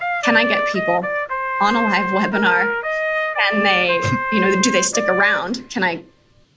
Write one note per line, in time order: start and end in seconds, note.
0.00 0.22 F5
0.22 0.74 D5
0.74 1.00 D#5
1.02 1.28 D5
1.29 2.32 C5
2.32 2.82 A#4
2.82 3.34 D#5
3.34 3.85 D5
3.88 4.91 C5
4.93 5.44 D5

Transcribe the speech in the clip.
can I get people on a live webinar? Can they, you know, do they stick around? Can I